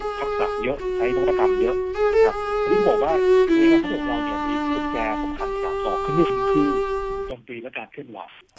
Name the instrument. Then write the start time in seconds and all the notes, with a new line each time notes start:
viola
0.00 G#4
0.79 F#4
1.94 G#4
2.13 A4
2.29 G#4
3.09 F#4
3.48 E4
3.83 D4
5.38 G4